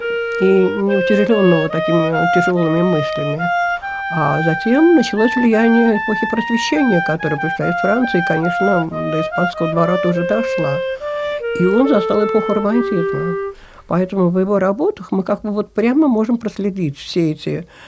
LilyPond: \new Staff \with { instrumentName = "clarinet" } { \time 4/4 \tempo 4 = 142 ais'2 c''4 cis''4 | dis''4 f''4 dis''2 | f''4 g''2.~ | g''16 a''8. g''4 a''4 ais''4 |
g''4 gis''8 g''8 f''4 g''4 | f''4 dis''4 f''8 dis''8 d''4 | c''2 d''4 ais'4 | a'2 g'2 | }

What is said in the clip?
и не утяжеленного такими тяжелыми мыслями. А затем началось влияние эпохи просвещения, которая пришла из Франции, и, конечно, до испанского двора тоже дошла. И он застал эпоху романтизма. Поэтому в его работах мы как бы вот прямо можем проследить все эти